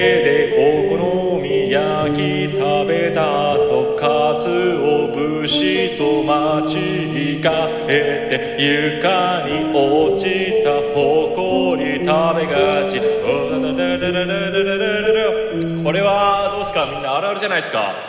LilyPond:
\new Staff \with { instrumentName = "tuba" } { \time 4/4 \tempo 4 = 120 ais4 a8 g8 fis4 g4 | d4 g2 a4 | ais2. d'8 ais8 | dis'4 dis2 ais4~ |
ais2. dis'4 | g4 a4 ais4 c'4 | f4 g4 a8 b8 c'4 | f4 g4 a4 e4 | }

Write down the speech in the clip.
でお好み焼き食べたとかつお節と間違えて床に落ちたほこり食べがちこれはどうすかみんなあるあるじゃないですか